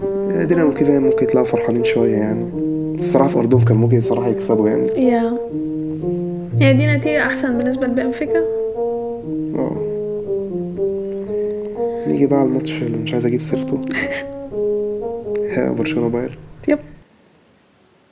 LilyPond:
\new Staff \with { instrumentName = "tuba" } { \time 4/4 \tempo 4 = 120 g4 c'8 ais8 a4 ais8 a8 | g8 f8 dis4 f4 ais,4 | g4 a4 ais4 dis4 | f4 ais,4 ais8 c'8 cis'8 c'8 |
ais8 a4 ais4 dis4 gis8~ | gis8 g8 f8 g4 gis4 ais8~ | ais8 dis2~ dis8 c'4 | cis'4 gis4 ais8 gis8 fis8 dis8 | }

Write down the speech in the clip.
دينامو كيف ممكن يطلعوا فرحانين شوية يعني. الصراحة في أرضهم كان ممكن صراحة يكسبوا يعني. يا. يعني دي نتيجة أحسن بالنسبة لبنفيكا آه نيجي بقى على الماتش اللي مش عايز أجيب سيرته. ها، برشلونة بايرن yep.